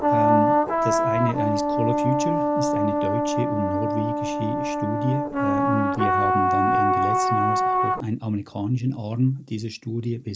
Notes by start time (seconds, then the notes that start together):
0.00 D4
0.69 E4
1.33 D4
5.32 C#4
5.98 F#4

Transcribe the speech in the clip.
Ähm, das eine, ist Call of Future, ist eine deutsche und norwegische Studie. Äh, und wir haben dann Ende letzten Jahres auch einen amerikanischen Arm dieser Studie, wir